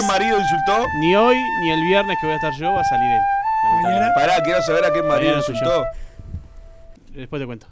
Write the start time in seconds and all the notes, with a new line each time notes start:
0.00 G5
0.80 A5
2.62 G5
3.42 A5
3.84 F5
4.26 E5
4.67 D5
5.52 E5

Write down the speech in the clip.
qué marido insultó? Ni hoy, ni el viernes que voy a estar yo, va a salir él. lamentablemente. Pará, quiero saber a qué marido Mañana insultó. Después te cuento.